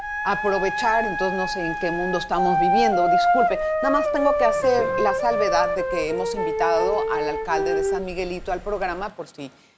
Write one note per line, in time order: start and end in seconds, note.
0.00 2.31 G#5
2.34 2.91 G5
2.91 3.48 F5
3.48 4.05 D#5
4.05 4.61 D5
4.61 5.18 C5
5.18 5.76 D5
5.77 6.06 C5
6.07 6.35 A#4
6.35 7.48 A4
7.48 8.06 G4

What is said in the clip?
aprovechar, entonces no sé en qué mundo estamos viviendo. Disculpe, nada más tengo que hacer la salvedad de que hemos invitado al alcalde de San Miguelito al programa por si